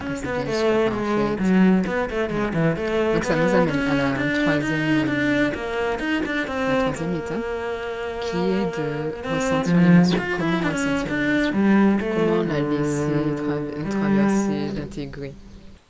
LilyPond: \new Staff \with { instrumentName = "cello" } { \time 4/4 \tempo 4 = 130 cis'8 b8 a4 gis4 fis4 | b8 a8 gis8 e8 a4 b4 | cis'4 d'4 dis'4 d'4 | ais4 dis'8 d'8 c'4 ais4~ |
ais1 | c'4 f4 f'8 e'8 d'16 cis'8. | d'4 g4 a4 d4~ | d2 g2 | }